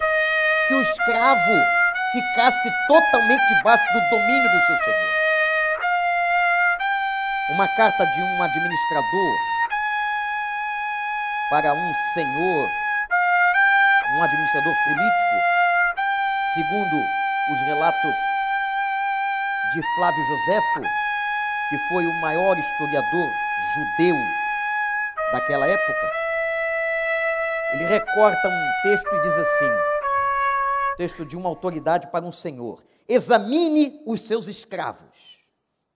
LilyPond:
\new Staff \with { instrumentName = "trumpet" } { \time 4/4 \tempo 4 = 62 dis''4 f''4 fis''4 gis''8 g''16 gis''16 | f''4 dis''4 f''4 g''4~ | g''4 ais''4 gis''2~ | gis''4. f''8 g''8 gis''4 f''8~ |
f''8 g''2.~ g''8~ | g''8 ais''4 gis''2~ gis''8~ | gis''2 dis''4 e''4~ | e''4 fis''4 d''4 cis''4 | }